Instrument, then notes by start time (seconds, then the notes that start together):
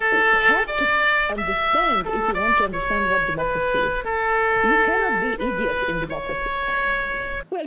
oboe
0.00 A4
0.67 D5
1.36 E5
2.04 A4
2.34 D5
2.72 C#5
3.37 B4
4.04 A4
5.38 B4
6.09 C#5